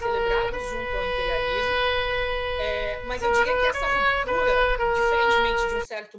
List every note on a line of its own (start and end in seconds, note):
0.00 0.52 A#4
0.52 3.17 B4
3.20 3.46 A#4
3.46 3.72 B4
3.73 4.26 C#5
4.26 4.78 B4
4.78 5.84 A#4